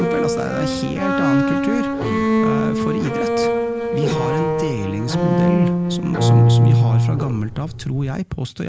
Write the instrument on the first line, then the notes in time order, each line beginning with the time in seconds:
double bass
0.00 A#3
0.47 C4
0.96 C#4
2.03 A3
3.07 A#3
4.10 D#3
5.12 F3
6.16 A#2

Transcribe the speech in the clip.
Altså, det er en helt annen kultur uh, for idrett. Vi har en delingsmodell som, som, som, vi har fra gammelt av, tror jeg, påstår